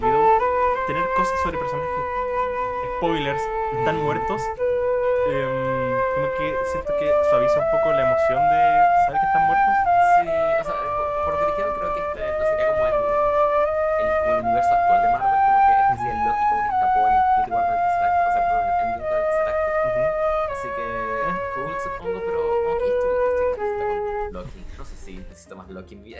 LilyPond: \new Staff \with { instrumentName = "flute" } { \time 4/4 \tempo 4 = 79 a'8 b'8 c''4 b'2 | a'2 b'4 c''4~ | c''4 d''4 e''4 f''4 | g''4 f''8 e''8 d''2 |
dis''4 d''4 dis''4 f''4 | g''4 gis''4 fis''4 f''4~ | f''4 dis''2 cis''4~ | cis''4 ais'4 b'4 gis'4 | }